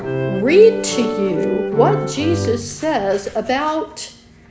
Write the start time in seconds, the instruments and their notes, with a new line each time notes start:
0.00 double bass C3, horn E4 G4, clarinet C5
0.44 double bass G3, horn D4, clarinet B4
0.88 double bass F#3, clarinet A4, horn A4
1.30 double bass G3, horn G4, clarinet B4
1.73 double bass D3, horn C4, clarinet A4
1.94 horn F#4
2.17 double bass G2, horn B3 D4, clarinet G4